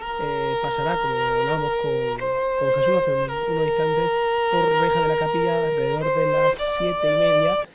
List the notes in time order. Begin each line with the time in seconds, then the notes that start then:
0.00 A#4
2.20 C5
3.28 A#4
6.00 C5
6.58 D5